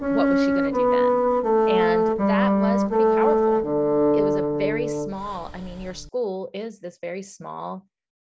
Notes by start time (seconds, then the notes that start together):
0.00 C#4
0.71 B3
1.42 A3
2.17 G3
2.89 A3
3.62 D3